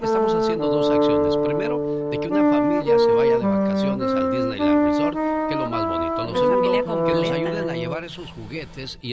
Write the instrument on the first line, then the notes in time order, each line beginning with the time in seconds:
bassoon
0.00 A3
0.57 D3
2.28 D4
2.84 A#3
3.40 G3
3.98 C4
4.57 D4
5.13 D#4
5.70 E4
6.31 B3
6.84 E3